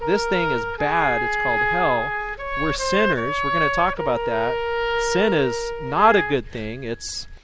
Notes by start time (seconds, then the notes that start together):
0.00 A#4
0.78 G#4
2.37 C#5
2.78 C5
3.16 C#5
3.97 A#4
5.95 G#4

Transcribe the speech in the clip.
This thing is bad. It's called hell. We're sinners. We're going to talk about that. Sin is not a good thing. It's